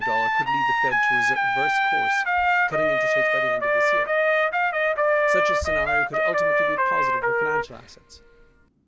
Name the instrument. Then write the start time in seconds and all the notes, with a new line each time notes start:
trumpet
0.00 A5
0.46 A#5
0.90 G#5
1.35 G5
2.25 F5
2.71 D#5
3.60 D5
4.06 D#5
4.52 F5
4.72 D#5
4.96 D5
5.65 D#5
5.85 F5
6.13 D#5
6.33 D5
6.77 C5
7.22 A#4